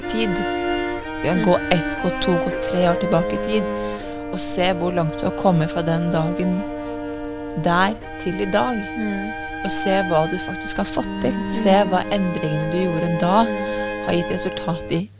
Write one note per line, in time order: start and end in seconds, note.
0.00 1.00 D4
0.00 1.01 F4
0.00 2.01 A#4
0.00 1.01 F5
1.02 4.00 D#4
1.02 1.49 D#4
1.02 3.02 G5
1.49 1.98 D4
1.98 2.48 C4
1.98 4.00 C5
2.54 3.00 A#3
3.00 4.00 G#3
3.00 8.02 F5
4.00 8.01 A#3
4.00 8.00 D4
4.00 12.00 A#4
8.00 15.00 D#4
8.00 11.01 D#4
8.00 10.98 G5
10.98 12.01 G3
10.98 11.98 A#5
12.01 15.00 G#3
12.01 15.00 C5
12.01 15.00 G#5